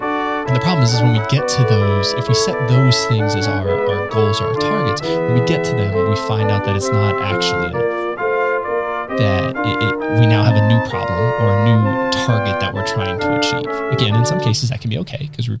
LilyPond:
<<
  \new Staff \with { instrumentName = "trumpet" } { \time 4/4 \tempo 4 = 132 d''4 e''4 fis''4 d''4~ | d''4 cis''8 d''8 e''4 fis''4 | e''8 d''8 cis''4 d''4 e''4~ | e''2 d''4 e''4 |
f''4 d''4 f''4 d''4 | dis''4 f''4 g''4 a''4 | ais''2 a''4 g''4 | a''8 g''8 f''4 e''4 d''4 | }
  \new Staff \with { instrumentName = "horn" } { \time 4/4 a'2. b'4~ | b'4 a'2. | b'4 a'2 gis'4~ | gis'4 a'4. g'4. |
a'4 f'4 c''4 ais'4 | c''4 ais'2 c''4 | d''2 c''4 d''4 | a'2~ a'8 g'8 fis'4 | }
  \new Staff \with { instrumentName = "trombone" } { \time 4/4 fis'4 e'4 d'8 e'8 fis'4 | e'2. d'8 cis'8 | b4 e'4 f'4 b4~ | b4 c'4 d'4 c'4~ |
c'4 ais4 f'2 | g'4 f'4 dis'2 | f'1 | e'4 d'4 cis'4 d'4 | }
  \new Staff \with { instrumentName = "tuba" } { \time 4/4 d'4 cis'4 d'8 cis'8 b8 a8 | gis4 a8 b8 cis'4 d'4 | gis4 a4 d4 e4~ | e4 a4 b4 c'4 |
f4 ais4 a4 ais4 | c'4 d'4 dis'4 c'4 | ais8 a8 ais4 c'4 b4 | cis'4 d'4 a4 d4 | }
>>